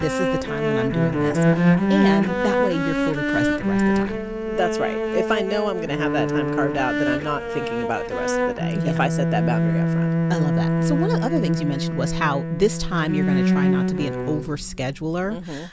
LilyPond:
\new Staff \with { instrumentName = "cello" } { \time 4/4 \tempo 4 = 133 c'4 a4 e8 d8 e8 f8 | g4 b4 cis'4 d'4 | g4 a2.~ | a4 d2 d'4 |
ais2 b4 e4~ | e1~ | e1~ | e4 fis2 b,4 | }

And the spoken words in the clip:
this is the time when I'm doing this. And that way you're fully present the rest of the time. That's right. If I know I'm going to have that time carved out, then I'm not thinking about it the rest of the day. If I set that boundary up front. I love that. So one of the other things you mentioned was how this time you're going to try not to be an over scheduler. Mm-hmm.